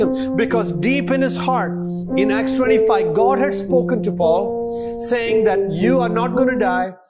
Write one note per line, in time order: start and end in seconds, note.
0.00 0.49 C4
0.49 2.07 F3
2.09 2.62 C4
2.64 3.16 A3
3.16 3.68 G3
3.68 4.20 F3
4.20 5.25 A#3
5.28 5.52 A3
5.52 5.78 G3
5.80 6.32 F3
6.32 6.85 B3